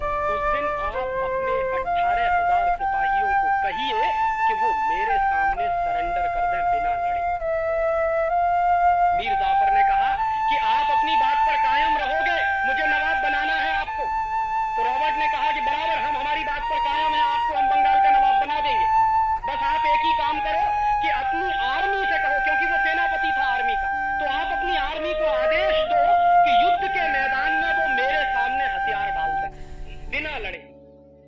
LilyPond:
\new Staff \with { instrumentName = "flute" } { \time 4/4 \tempo 4 = 65 d''4 c''4 f''4 g''4 | a''4. g''8 f''2 | e''4 f''4 g''4 a''4~ | a''4 g''2 a''4~ |
a''2 ais''4 g''4 | a''4 ais''4 gis''4 g''4~ | g''2. dis''4 | f''4 g''2. | }